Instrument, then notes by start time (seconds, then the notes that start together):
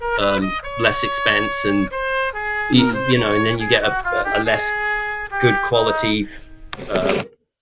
oboe
0.00 A#4
0.20 B4
0.41 D#5
0.62 C#5
1.91 C5
2.33 G#4
2.77 A#4
2.93 C5
3.14 C#5
3.59 G#4
3.81 F#4
4.03 F4
4.23 G4
4.44 G#4
5.30 G4
5.72 D#4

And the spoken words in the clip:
um, less expense, and you, Mm. you know, and then you get a, a less good quality uh,